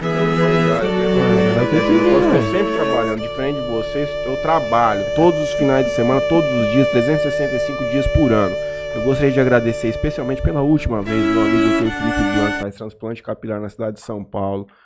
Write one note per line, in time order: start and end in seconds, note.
0.00 0.79 E3
0.00 0.79 B3
0.00 0.80 G#4
0.00 0.81 E5
0.79 1.59 F#3
0.79 1.58 F#4
0.79 1.57 A4
0.79 2.38 D5
1.57 2.36 G#3
1.57 3.15 E4
1.57 2.36 B4
2.36 3.14 A3
2.36 12.62 A4
2.36 3.17 C#5
3.14 11.04 D3
3.14 11.05 F#4
3.14 11.05 D5
11.05 11.86 C#4
11.05 11.82 E4
11.05 11.84 E5
11.82 12.61 D4
11.82 12.63 D4
11.82 12.63 F#5